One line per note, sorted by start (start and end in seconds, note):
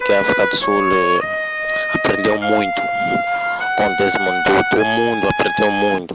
0.00 0.59 B4
0.61 1.20 C#5
1.20 2.40 D#5
2.41 3.59 F5
3.59 4.78 F#5
4.78 5.98 G#5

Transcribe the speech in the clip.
que a África do Sul eh, aprendeu muito com Desmond Tutu, o mundo aprendeu muito